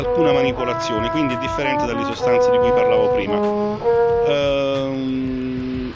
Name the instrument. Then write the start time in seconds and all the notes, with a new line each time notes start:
trombone
0.00 B3
0.58 E4
1.62 D4
1.89 C#4
2.20 B3
3.24 G#3
3.82 A#3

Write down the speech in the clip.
alcuna manipolazione, quindi è differente dalle sostanze di cui parlavo prima. Eh,